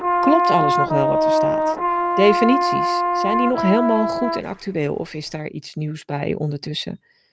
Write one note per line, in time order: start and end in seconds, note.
0.00 0.88 F4
0.88 1.76 D#4
1.77 3.54 F4
3.54 4.42 E4